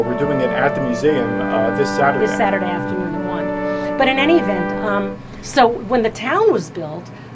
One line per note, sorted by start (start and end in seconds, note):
0.00 1.04 F#3
0.00 1.04 A3
0.00 1.03 A4
0.00 1.03 D5
1.03 3.11 G3
1.03 5.18 D4
1.03 3.11 G4
1.03 3.10 B4
3.11 4.13 F#3
3.11 4.14 A4
3.11 4.14 D5
4.13 5.17 G3
4.13 5.18 G4
4.13 5.18 B4